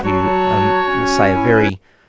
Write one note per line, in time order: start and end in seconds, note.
0.00 0.86 F#3
0.00 1.29 F#4
0.00 1.53 C#5
0.00 0.88 A5
0.86 1.69 C#4
0.86 1.69 G#5
1.32 1.69 E4
1.54 1.69 B4